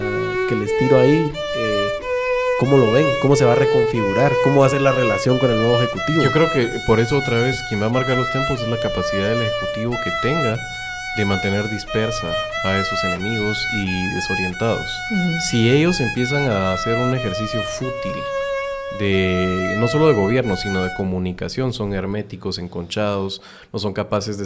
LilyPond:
\new Staff \with { instrumentName = "violin" } { \time 4/4 \tempo 4 = 91 fis'4 a'4 d''4 b'4 | cis''4 a'4 b'4 cis''4 | d''4 e''4 fis''2 | e''4 d''2 e''4 |
fis''2 dis''4 e''4 | fis''4 gis''4 fis''2 | gis''8 fis''8 e''4 dis''4 cis''4~ | cis''4 e''2 fis''4 | }